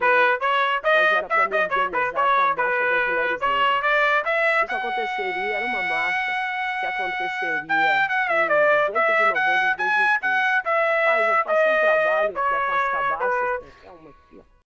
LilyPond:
\new Staff \with { instrumentName = "trumpet" } { \time 4/4 \tempo 4 = 141 b'4 cis''4 dis''4 e''8 dis''8 | cis''8 b'8 cis''4 b'2 | cis''4 d''4 e''4 fis''4~ | fis''1~ |
fis''2 g''4 fis''8 e''8 | d''4 e''4 fis''4 gis''4 | fis''4 e''2 dis''4~ | dis''4 cis''2 b'4 | }